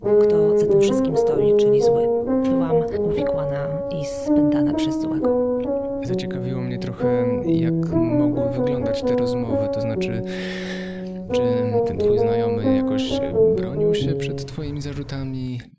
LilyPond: \new Staff \with { instrumentName = "tuba" } { \time 4/4 \tempo 4 = 133 gis4. g8 c'8 ais8 gis4 | ais4 c'4 ais8 gis8 cis'4~ | cis'4. d'4 dis'4 b8~ | b8 cis'4 fis2 b8~ |
b8 e4 e'8 d'8 cis'8 b8 cis'8 | b4 cis'4 fis2~ | fis4 b4 ais8 gis8 ais4 | c'4 cis'8 a8 fis8 gis8 cis4 | }